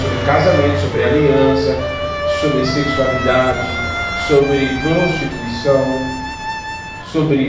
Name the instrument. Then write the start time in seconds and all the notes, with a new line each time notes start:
violin
0.00 D5
0.91 A4
1.78 D5
2.65 E5
3.53 F5
4.41 G5
5.31 A5